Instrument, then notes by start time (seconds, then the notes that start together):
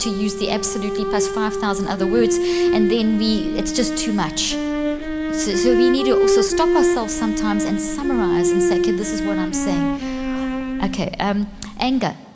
viola
0.00 G4
1.98 F4
3.00 D#4
4.49 D4
5.00 D#4
5.51 F4
5.98 G4
6.50 F4
7.00 D#4
8.01 F4
9.00 D#4
9.50 C#4
9.99 C4